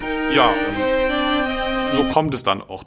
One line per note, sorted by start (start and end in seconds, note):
0.00 0.35 D#4
0.00 1.09 D#4
0.00 0.72 A#4
0.00 2.13 G5
0.36 0.72 D4
0.73 2.13 C4
0.73 1.09 C5
1.09 1.45 D4
1.09 1.45 D5
1.45 2.13 C4
1.45 2.13 D#5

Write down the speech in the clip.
ja, und so kommt es dann auch.